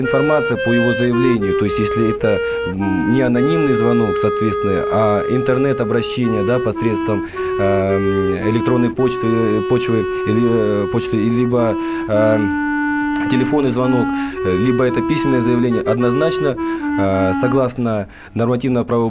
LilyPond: \new Staff \with { instrumentName = "clarinet" } { \time 4/4 \tempo 4 = 109 ais'4 c''4 f'8 g'8 gis'4 | ais'4 dis'4 gis'2~ | gis'2.~ gis'16 fis'8.~ | fis'16 e'4 fis'4 g'4 e'8.~ |
e'16 fis'2.~ fis'8.~ | fis'4 e'4 d'2~ | d'4 cis'4 fis'4 e'4~ | e'8 fis'16 g'16 fis'4 e'8 d'8 cis'4 | }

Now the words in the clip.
информация по его заявлению. То есть, если это не анонимный звонок, соответственно, а интернет-обращение да, посредством э, электронной почты, почвы, или, почты, либо телефонный звонок, э, либо это письменное заявление, однозначно, э, согласно нормативно-правовой